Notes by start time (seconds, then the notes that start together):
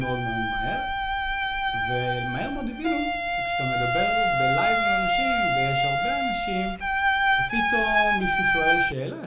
0.00 G5
2.83 F5
6.80 G5
7.49 G#5
8.20 G5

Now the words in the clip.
מאוד מאוד מהר. ומהר מאוד הבינו שכשאתה מדבר בלייב מול אנשים, ויש הרבה אנשים, ופתאום מישהו שואל שאלה,